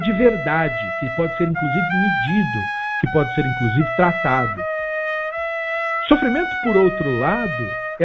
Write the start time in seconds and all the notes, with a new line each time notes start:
0.00 E5
1.54 F5
1.90 G5
2.27 G#5
3.05 F#5
3.79 E5
4.56 D#5
5.31 E5
6.09 F#5
6.65 E5
6.83 D#5